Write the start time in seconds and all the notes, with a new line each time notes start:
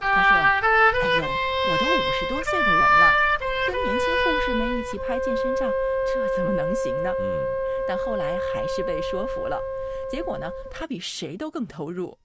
0.01 G4
0.62 A4
0.93 B4
1.21 C5
2.46 D5
3.40 C5
3.73 B4
4.96 C5